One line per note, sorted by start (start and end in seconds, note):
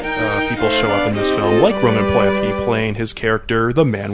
0.00 0.83 D#4
0.00 0.58 D#4
0.00 0.56 A#4
0.00 0.56 G5
0.56 0.86 A3
0.56 0.86 C5
0.56 1.11 F5
0.84 1.11 B3
0.84 1.12 D4
0.84 1.13 D5
1.11 1.66 C4
1.11 1.40 D#4
1.11 1.42 G4
1.11 1.69 D#5
1.40 1.68 F4
1.40 1.71 A4
1.68 2.79 G3
1.68 2.80 G4
1.68 2.84 B4
1.68 2.80 D5